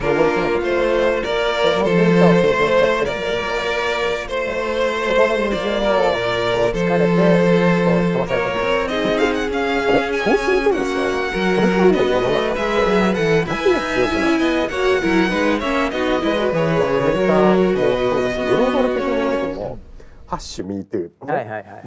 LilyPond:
<<
  \new Staff \with { instrumentName = "violin" } { \time 4/4 \tempo 4 = 98 ais'4 c''4 d''4 c''4~ | c''4 d''2 c''4~ | c''4 d''2 c''4~ | c''4. cis''4 dis''8 f''16 fis''16 f''8~ |
f''8 gis''4 fis''2 dis''8~ | dis''8 e''4 fis''8 gis''2 | fis''4. e''8 dis''4 cis''4~ | cis''4 dis''2 cis''4 | }
  \new Staff \with { instrumentName = "violin" } { \time 4/4 f'2 ais'4 a'4 | c''4 ais'2 c''4~ | c''4. ais'16 a'16 ais'4 a'4~ | a'4. ais'4 gis'4.~ |
gis'4. fis'4 ais'4 b'8~ | b'2 e''4. dis''8 | cis''8 ais'8 b'8 cis''8 fis'8 b'4. | ais'4 b'4 fis'2 | }
  \new Staff \with { instrumentName = "viola" } { \time 4/4 d'4 f'2.~ | f'1~ | f'1~ | f'2~ f'8 dis'4 cis'8~ |
cis'2~ cis'8 fis'4.~ | fis'8 gis'4 a'8 b'4 e'4 | fis'8 e'8 dis'8 cis'8 dis'8 e'16 fis'16 gis'4 | fis'2 b4 cis'4 | }
  \new Staff \with { instrumentName = "cello" } { \time 4/4 ais4 a4 ais4 f4 | a4 ais2 a4~ | a4 ais4 ais,4 f4~ | f4. ais8 c'4. cis'8~ |
cis'4. ais4 fis4 b8 | a8 gis8 fis8 e8 e'8 dis'8 cis'8 b8 | ais8 fis8 gis8 ais8 b8 gis8 e8 cis8 | fis4 b,4 b4 ais4 | }
>>